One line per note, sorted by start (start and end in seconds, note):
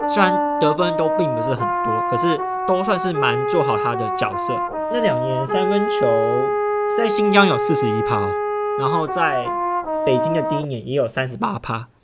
0.00 0.78 D4
0.78 1.56 D#4
1.59 2.37 F4
2.37 3.14 F#4
3.14 3.92 G#4
3.92 4.31 F#4
4.31 4.71 F4
4.72 5.48 D#4
5.48 9.04 G#4
9.07 9.44 F#4
9.44 9.84 F4
9.84 10.63 D#4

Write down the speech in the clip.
虽然得分都并不是很多，可是都算是蛮做好他的角色。那两年三分球在新疆有四十一趴哦，然后在北京的第一年也有三十八趴。